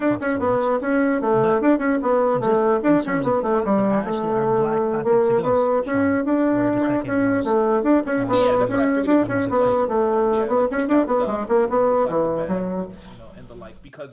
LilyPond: \new Staff \with { instrumentName = "bassoon" } { \time 4/4 \tempo 4 = 149 d'8 cis'8 b4 cis'4 a4 | d'8 cis'8 b4 a4 d'8 cis'8 | b8 a8 g4 a2~ | a8 ais4 b4 cis'4 d'8~ |
d'4. cis'4 a4 d'8 | cis'8 b4 cis'4 d'8 cis'8 b8~ | b8 a4. b8 cis'8 d'8 b8 | gis8 ais8 b4 e4 fis4 | }